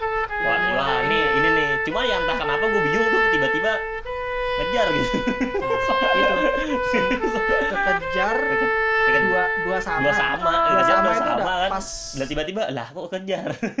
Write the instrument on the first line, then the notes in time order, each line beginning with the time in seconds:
oboe
0.00 A4
0.29 G#4
0.85 A4
1.90 B4
2.42 A4
4.05 B4
5.60 C5
6.68 B4
7.19 A4
7.73 G4
8.00 C5
8.26 A4
9.86 G#4
10.39 E4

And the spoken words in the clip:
Udah wah, mulai wah ini nih ya. ini nih cuma ya entah kenapa gue bingung tuh tiba-tiba ngejar gitu Nah, itu kekejar Kayak dua dua sama dua sama, dua kejar sama dua itu udah kan. pas Dan tiba-tiba lah kok kejar.